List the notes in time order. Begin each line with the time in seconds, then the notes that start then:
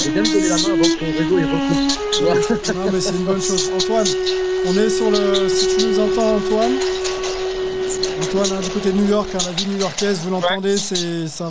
0.00 D#4
0.64 E4
1.00 D#4
1.32 C#4
1.95 G#4
2.62 F#4